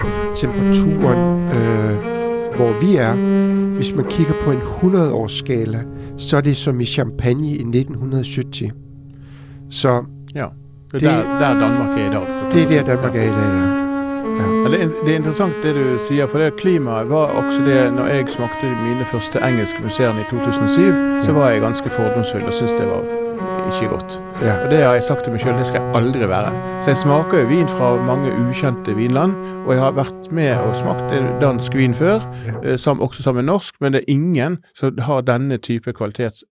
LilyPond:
\new Staff \with { instrumentName = "double bass" } { \time 4/4 \tempo 4 = 59 gis8 g8 f8 gis8 ais8 gis8 g4 | gis4 cis2.~ | cis2. cis'4 | c'4 cis'4 a4 gis4~ |
gis4 cis'4 dis'4 e'8 dis'8 | cis'4. b8 ais4 fis4 | b4 b,4 fis2~ | fis2 b,2 | }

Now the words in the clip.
temperaturen, uh, hvor vi er, hvis man kigger på en 100-års skala, så er det som i Champagne i 1970. Så ja, det er det, der, der Danmark er i dag. På det er der Danmark ja. er i dag, ja. Ja. Det, er, er interessant det du sier, for det klimaet var også det Når jeg smakte mine første engelske museene i 2007, så ja. var jeg ganske fordomsfull og syntes det var ikke godt. Ja. Og det har jeg sagt til meg sjøl, det skal jeg aldri være. Så jeg smaker jo vin fra mange ukjente vinland, og jeg har vært med og smakt dansk vin før, ja. Eh, som, også sammen med norsk, men det er ingen som har denne type kvalitet